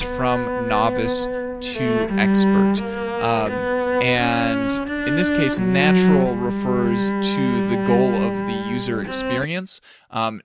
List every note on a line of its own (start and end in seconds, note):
0.00 1.73 B3
1.73 2.08 A3
2.09 2.77 G3
2.77 3.47 A#3
3.48 4.18 B3
4.18 4.87 C#4
4.87 5.57 D4
5.57 6.25 F#3
6.25 9.04 G3
9.07 9.42 C4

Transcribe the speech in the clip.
from novice to expert. Um, and in this case, natural refers to the goal of the user experience, um,